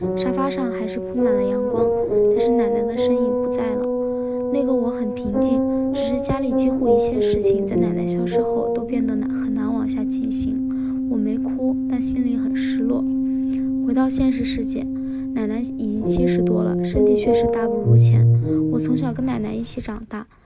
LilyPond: \new Staff \with { instrumentName = "tuba" } { \time 4/4 \tempo 4 = 101 fis2 b4 ais8 gis8 | ais4 b2.~ | b4 c'4 cis'4 c'8 ais8 | gis8 g8 f4 ais4 c'4~ |
c'1~ | c'1~ | c'2. f4~ | f8 gis8 ais4 ais,4 dis4 | }